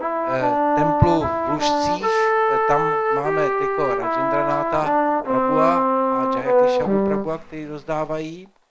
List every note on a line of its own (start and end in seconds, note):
0.00 0.40 E4
0.40 1.20 D4
1.20 1.59 E4
1.59 1.99 D4
2.02 3.23 A4
3.23 4.02 G4
4.02 4.82 E4
4.84 5.24 D4
5.24 6.43 C4
6.43 6.84 B3
6.85 7.26 G3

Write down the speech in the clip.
Eh, templu v Lužcích, eh, tam máme tyko Rajendranáta Prabua a Jayakeshavu Prabua, který rozdávají.